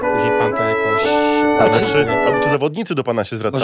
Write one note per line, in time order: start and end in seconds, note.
0.00 0.49 B3
0.00 0.51 D4
0.00 0.56 G#4
0.00 0.53 B4
0.49 1.01 C#4
0.49 1.02 E4
0.49 1.05 E5
0.56 2.08 A4
1.03 1.54 D4
1.03 1.81 D4
1.03 2.07 F#5
1.55 2.06 C#4
1.85 2.07 C#4
2.07 2.54 B3
2.07 2.54 D4
2.07 2.54 G#4
2.07 2.33 E5
2.33 2.54 D5